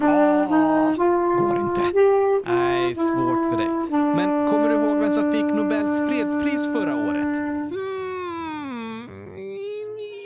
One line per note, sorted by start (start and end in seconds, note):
0.00 0.48 D4
0.48 0.96 D#4
0.96 1.92 F4
1.92 2.41 G4
2.43 2.92 F4
2.93 3.88 E4
3.88 7.74 D4